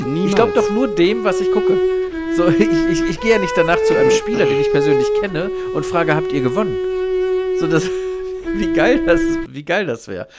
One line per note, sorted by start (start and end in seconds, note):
0.00 1.04 G#4
1.05 2.11 F#4
2.11 3.16 E4
3.17 3.69 B4
3.69 4.19 A4
4.19 5.24 G#4
5.26 8.42 F#4
8.44 9.46 E4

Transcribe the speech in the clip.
Ich Niemals. glaube doch nur dem, was ich gucke. So, ich, ich, ich gehe ja nicht danach zu einem Spieler, den ich persönlich kenne, und frage, habt ihr gewonnen? So, das, wie geil das, wie geil das wäre.